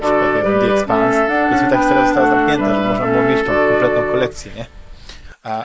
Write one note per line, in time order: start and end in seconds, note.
0.00 0.43 D3
0.00 0.41 F#4
0.00 0.44 A4
0.00 0.86 D5
0.41 0.86 G3
0.41 0.84 G4
0.41 0.87 B4
0.84 1.27 A3
0.84 1.28 C#4
0.84 1.71 A4
0.84 1.28 E5
1.27 1.49 D4
1.27 3.00 D4
1.27 1.71 F#5
1.49 1.71 C#4
1.71 2.15 B3
1.71 2.14 B4
1.71 2.12 G5
2.12 2.58 A3
2.12 2.56 F#4
2.12 2.55 F#5
2.56 3.01 G3
2.56 3.00 B4
2.56 3.46 E5
3.00 3.43 A3
3.00 3.44 C#4
3.00 4.30 A4
3.43 4.30 D3
3.43 4.31 F#4
3.43 4.32 D5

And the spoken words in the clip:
przykład, nie wiem, The Expanse, powiedzmy ta historia została zamknięta, żeby można było mieć tą kompletną kolekcję, nie? A,